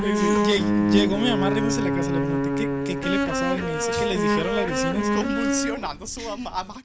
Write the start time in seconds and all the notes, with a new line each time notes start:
0.00 G#3
0.57 G#2
1.11 C#3
3.03 C#4
3.29 C4
3.60 A#3
4.14 G#3
4.40 A#3
4.69 C4
4.95 G#3
5.22 C#4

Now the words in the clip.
"Lleg- Llegó mi mamá riéndose a la casa. Le pregunté qué, qué, qué le pasaba y me dice que les dijeron las vecinas Convulsionando su mamá.